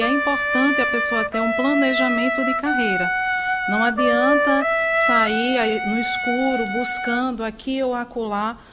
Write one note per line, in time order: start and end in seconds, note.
0.00 1.32 D5
1.32 2.64 E5
2.65 3.96 F#5
3.96 4.61 D5
4.61 5.26 E5
5.26 7.23 F#5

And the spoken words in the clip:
é importante a pessoa ter um planejamento de carreira. Não adianta sair no escuro buscando aqui ou acolá